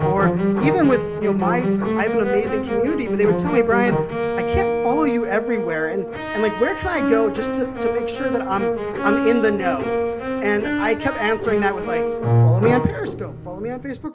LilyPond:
\new Staff \with { instrumentName = "double bass" } { \time 4/4 \tempo 4 = 147 dis8 f8 g8 dis8 gis4 g8 f8 | g8 a8 ais8 b8 c'8 ais8 gis8 g8 | f8 ais8 g8 dis8 ais2~ | ais2. dis'4~ |
dis'4 cis'4 c'4 ais4 | c'4 ais8 gis8 cis'4. c'8 | ais4 c'4 d'4 dis'4 | gis4 ais4 ais,4 dis4 | }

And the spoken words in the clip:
or even with you know my I have an amazing community but they would tell me Brian I can't follow you everywhere and and like where can I go just to, to make sure that I'm I'm in the know? And I kept answering that with like follow me on Periscope follow me on Facebook